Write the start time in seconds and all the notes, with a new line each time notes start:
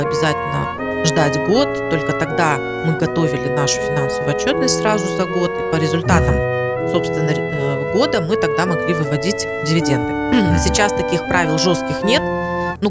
0.00 A#3 F4 A#4 C#5
0.76 C4 D#4 G#4 D#5
1.51 C#4 E5
2.25 A#3 F#4 F#5
3.00 B3 D#5
3.75 G#3 G#4
4.51 E3 C#5
5.25 F#3 A#3 F#4
6.02 B2 B3 D#5
6.76 E3 G#4 E5
7.52 G#3 E4 B4
8.26 A3 A4 C#5
8.65 B3 D5
9.02 C#4 E5
9.77 D4 F#5
10.51 B3 B4 G5
11.25 C4 E4 C5
12.01 F3 F4 A5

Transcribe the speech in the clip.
обязательно ждать год. Только тогда мы готовили нашу финансовую отчетность сразу за год. И по результатам, собственно, э, года мы тогда могли выводить дивиденды. Сейчас таких правил жестких нет. Ну,